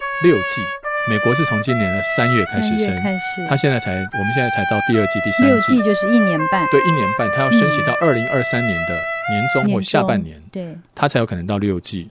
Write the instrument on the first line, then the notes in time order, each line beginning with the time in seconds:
trumpet
0.00 C#5
0.83 D5
1.67 E5
2.46 F#5
4.11 G5
4.93 E5
5.76 D5
6.38 C5
7.18 D5
8.01 E5
9.23 F5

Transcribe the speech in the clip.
六季。美国是从今年的三月开始升，开始，他现在才，我们现在才到第二季、第三季，六季就是一年半，对，一年半，他要升息到二零二三年的年中或下半年，年对，他才有可能到六季。